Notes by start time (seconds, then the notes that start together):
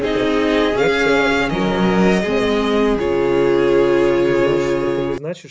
0.00 C4 D#4 G#4 D#5
0.72 C#4 F5
1.49 F#3 A#4 D#5
2.21 G#3 C4 G#4
2.98 C#3 F4 C#5